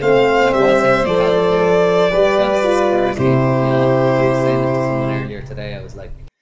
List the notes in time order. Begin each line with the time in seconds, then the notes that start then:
0.00 A3 C4 C5 F5
0.52 G3 E5
1.05 F3 A4 D5
2.10 G3 G4 B4
2.62 F4
3.14 C3 E4 G4 C5